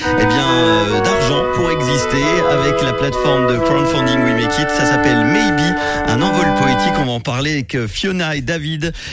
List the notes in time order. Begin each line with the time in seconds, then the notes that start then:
0.00 B3 D#4 B4 F#5
0.43 E3 E4 G#5
0.86 A#3 F#4 C#5 F#5
1.10 E5
1.28 B3 B4 D#5
1.75 B2
1.98 A4
2.19 E3 G#4 E5
3.09 B3 F#4 D#5
3.51 E3 E4 E5
3.97 C#4 A4
4.40 D4 F#5
5.75 D3
6.17 G3 B4 G5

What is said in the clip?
eh bien euh, d'argent pour exister avec la plateforme de crowdfunding We Make It. Ça s'appelle Maybe, un envol poétique. On va en parler avec euh, Fiona et David